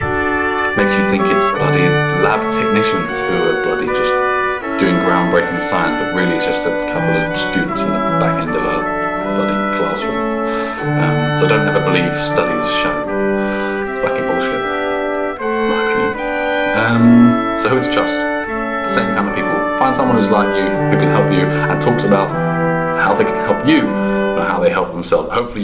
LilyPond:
<<
  \new Staff \with { instrumentName = "oboe" } { \time 4/4 \tempo 4 = 78 d''4. e''8 fis''4 e''4 | fis''4 d''4 e''4 fis''4~ | fis''4 g''8 fis''8 e''4 d''8 e''8~ | e''2 fis''2 |
d''4 b'4 e''2 | fis''4 g''4 e''4 fis''4 | e''4 d''4 b'4 a'4~ | a'4 g'4 a'4 b'4 | }
  \new Staff \with { instrumentName = "trumpet" } { \time 4/4 a'4 b'8 cis''8 d''4 cis''4~ | cis''4 b'4 a'2 | b'2 e'4 a'4 | b'4 a'2.~ |
a'4 g'2. | c''4 b'4 a'2~ | a'2~ a'8 g'4. | fis'4 e'4 d'2 | }
  \new Staff \with { instrumentName = "horn" } { \time 4/4 fis'4 g'4 a'2 | fis'2 e'4 d'4~ | d'2 cis'4 d'4~ | d'4 cis'4 d'2~ |
d'2 c'4 d'4 | a'4 d'4 e'4 d'4 | cis'4 d'2.~ | d'4 b4 a4 g4 | }
  \new Staff \with { instrumentName = "double bass" } { \time 4/4 d'4 g4 d4 a4 | ais4 b4 cis'4 d'4 | b4 e8 fis8 g8 e8 fis4 | g4 a4 d2 |
fis4 g4 c'4 b4 | a4 b4 cis'4 d'4 | a8 g8 fis4 g4 d4~ | d4 e4 fis4 g4 | }
>>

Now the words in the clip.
makes you think it's bloody lab technicians who are bloody just doing groundbreaking science but really it's just a couple of students in the back end of a bloody classroom um, so don't ever believe studies shown it's fucking bullshit my opinion um, so who to trust same kind of people. Find someone who's like you, who can help you, and talks about how they can help you, not how they help themselves. Hopefully,